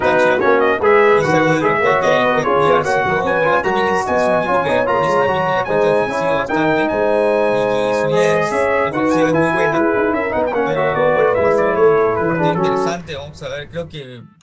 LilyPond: <<
  \new Staff \with { instrumentName = "trumpet" } { \time 4/4 \tempo 4 = 148 b'4 cis''8 dis''8 e''4 fis''4 | e''4 dis''4 cis''4 fis''4 | gis''4 ais''4 gis''2 | ais''2 gis''2 |
g''4 gis''2. | dis''4 e''4 fis''8 gis''16 fis''16 gis''4 | b'4 e''8 fis''16 g''16 fis''8 e''8 d''4 | e''8 d''8 cis''4 b'4 a'4 | }
  \new Staff \with { instrumentName = "horn" } { \time 4/4 fis'2 b'2~ | b'8 cis''4 b'16 ais'16 gis'4 cis''8 ais'8 | b'4 ais'4 dis''4 cis''4~ | cis''2 c''4 cis''4 |
ais'4 c''2.~ | c''4 cis''4 b'4. a'8 | gis'4 ais'8 b'8 cis''4 b'4~ | b'4 a'4. gis'8 fis'4 | }
  \new Staff \with { instrumentName = "trombone" } { \time 4/4 dis'4 cis'4 gis'4 fis'4 | gis'8 fis'4. f'4 fis'4~ | fis'8 f'8 fis'2 f'8 dis'8 | f'4 fis'4 dis'4 e'4 |
dis'1 | gis'2 fis'4 e'4~ | e'4. dis'8 cis'8 fis'4. | e'2~ e'8 d'8 cis'4 | }
  \new Staff \with { instrumentName = "tuba" } { \time 4/4 b4 ais4 gis4 dis4 | gis8 ais8 b4 cis'8 b8 ais8 fis8 | cis'4 fis4 b4 cis'8 b8 | ais8 gis8 fis4 gis4 cis'4 |
dis'4 gis2.~ | gis4 cis'4 dis'4 e'8 fis'8 | e'8 dis'8 cis'8 b8 ais4 b8 a8 | gis4 a4 e4 fis4 | }
>>